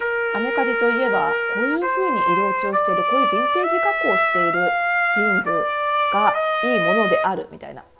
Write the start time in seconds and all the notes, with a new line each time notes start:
0.00 A#4
1.81 C5
2.72 D5
3.63 E5
4.52 F5
5.45 D5
6.34 D#5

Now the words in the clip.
アメカジといえばこういうふうに色落ちをしているこういうヴィンテージ加工をしているジーンズがいいものであるみたいな。